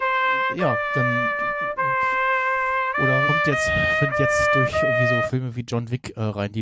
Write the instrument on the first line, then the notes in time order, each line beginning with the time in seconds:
trumpet
0.00 C5
0.59 D5
1.76 C5
2.93 D5
3.51 D#5
4.10 D5
4.72 D#5